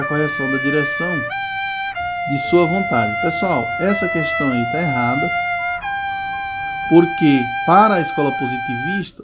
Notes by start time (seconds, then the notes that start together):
0.00 D5
1.29 G5
1.94 F5
3.88 E5
4.50 F5
5.81 G5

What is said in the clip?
a correção da direção de sua vontade. Pessoal, essa questão aí está errada, porque para a escola positivista,